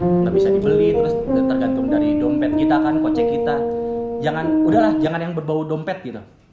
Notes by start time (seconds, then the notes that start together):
0.00 F3
0.32 G3
0.61 G#3
0.93 A#3
1.26 C4
1.88 D4
2.51 D#4
3.14 A#3
4.43 D#4